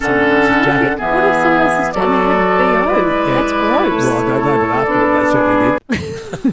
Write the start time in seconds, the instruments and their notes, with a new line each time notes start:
0.00 bassoon D3, clarinet C#4, oboe A4, flute F#5
0.97 bassoon E3, clarinet B3, oboe G#4, flute E5
1.91 bassoon F#3, clarinet F#4, oboe A4, flute D5
2.87 bassoon G#3, clarinet E4, oboe B4
3.84 bassoon A3, flute C#5
4.36 oboe A4
4.82 bassoon B3, clarinet D4, flute D5
5.33 oboe G#4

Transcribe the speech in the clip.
someone else's What if, jacket. you- what if someone else's and they had bo? Yeah. That's gross. Well, I don't know, but afterward they certainly did.